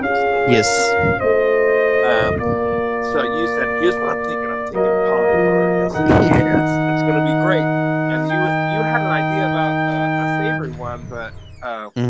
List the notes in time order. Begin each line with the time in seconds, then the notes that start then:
0.00 C#4 F4 G#4 F5
0.63 A#4
1.19 A3 C5 D#5
2.36 A#3 A#4 D5
4.72 F#3 A#3 D#5
5.32 F3
5.92 D#3 D#4 F#5
8.28 G5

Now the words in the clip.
It was delicious. Yes. Um, so you said, "Here's what I'm thinking. I'm thinking pani puri." I was like, "Yes, that's going to be great." And you you had an idea about uh, a savory one, but uh, Mhm.